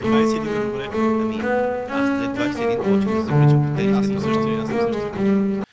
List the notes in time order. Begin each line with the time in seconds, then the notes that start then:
0.03 A3
0.45 G#3
0.92 A3
1.41 B3
1.88 C#4
2.35 D4
2.55 A#3
2.83 G3
3.06 A3
3.29 D3
3.75 G3
4.22 A3
4.71 A#3
4.91 G#3
5.16 G3